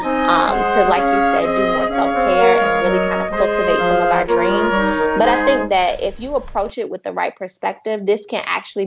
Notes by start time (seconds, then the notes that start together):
0.00 C4 D#4 D#5 G#5
0.44 G#3 G#4 C5 F#5
0.94 C#4 C#5 F5
1.41 C4 D#5
1.89 C#4 C#5 F5
2.14 C4
2.34 A#3 A#4
2.59 G#3
2.83 F#3 D#5
3.29 G#3 G#4 C5
3.78 F3 F5
4.26 A#3 F4 A#4 C#5
4.48 G#3
4.70 G3 D#4
4.97 D#3
5.22 G#3 G#4 C5